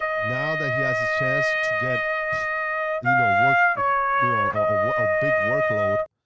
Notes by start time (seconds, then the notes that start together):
0.00 D#5
3.04 F5
3.76 C#5
4.54 D#5